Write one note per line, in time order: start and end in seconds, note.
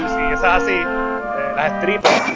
0.00 0.37 A3
0.00 0.42 C4
0.00 1.60 F4
0.00 0.41 F5
0.37 0.77 A#3
0.37 0.82 A#4
0.44 0.80 C#4
0.80 1.22 A3
0.80 1.20 C4
0.80 1.19 C5
1.19 1.63 G#3
1.19 2.01 A#3
1.19 1.60 D5
1.60 2.01 G3
1.60 2.00 G4
1.60 2.01 D#5